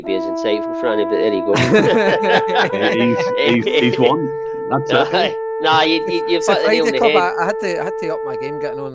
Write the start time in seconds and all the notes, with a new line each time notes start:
0.03 E4
1.80 A4
2.69 B4
3.59 A4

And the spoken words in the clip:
to be as insightful, Franny, but there you go. he's, he's, he's won. That's it. Nah, you, you, you've got the nail on head. I, I, had to, I had to up my game getting on